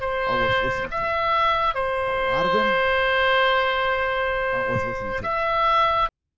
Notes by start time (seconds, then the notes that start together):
0.00 C5
0.90 E5
1.74 C5
5.23 E5